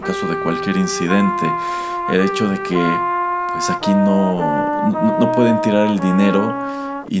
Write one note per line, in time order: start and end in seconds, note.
0.02 1.08 G4
1.08 2.17 F4
2.18 2.72 G4
2.73 3.81 F4
3.81 4.36 D#4
4.39 4.92 D4
4.92 5.97 D#4
5.97 7.06 C#4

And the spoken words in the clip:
caso de cualquier incidente. El hecho de que pues aquí no, no, pueden tirar el dinero y